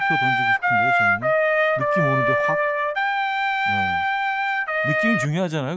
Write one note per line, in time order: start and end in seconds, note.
0.00 0.58 G5
0.61 1.20 F5
1.21 1.80 D#5
1.80 2.95 D5
2.95 4.67 G5
4.67 5.25 D#5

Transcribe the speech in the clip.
표 던지고 싶은데요, 저는요. 느낌 오는데 확. 네. 느낌이 중요하잖아요,